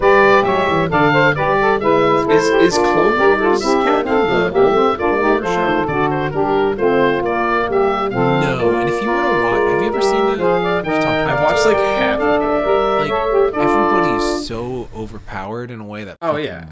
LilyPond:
<<
  \new Staff \with { instrumentName = "oboe" } { \time 4/4 \tempo 4 = 133 d''4 e''4 f''4 d''4 | e''4 c''4 d''2 | e''4 f''4 e''4 d''4 | c''4 d''8 c''8 ais'4 c''4 |
d''4 e''4 f''4 d''4~ | d''2 e''4 f''4 | g''4 f''4 g''4 f''8 e''8~ | e''2 d''2 | }
  \new Staff \with { instrumentName = "saxophone" } { \time 4/4 b'4 cis''4 d''8 c''8 b'8 a'8 | b'4 a'8 g'8 f'4 ais'8 a'8 | g'4 a'4 g'4 f'8 g'8 | a'2 g'4 f'4~ |
f'4 g'4 a'4 f'4 | ais'2. c''8 d''8 | dis''4 d''2.~ | d''4 cis''4 a'2 | }
  \new Staff \with { instrumentName = "saxophone" } { \time 4/4 g'2 a'4 g'4 | e'2 d'4 g'8 f'8 | e'8 d'8 c'8 a8 ais8 c'8 d'8 dis'8 | f'4 fis'4 d'4 c'4 |
ais2 c'4 ais4 | f'2 g'4 gis'4 | ais'2. a'4 | ais'4 a'8 g'8 f'2 | }
  \new Staff \with { instrumentName = "tuba" } { \time 4/4 g4 fis8 e8 d4 g4 | gis4 a4 ais8 a8 g4 | c'8 ais8 a8 f8 g8 a8 ais4 | f8 dis8 d4 g4 a4 |
ais4 g4 f4 ais4~ | ais4 gis4 g4 f4 | dis4 ais8 a8 g8 c'8 d'4 | g4 a4 d'2 | }
>>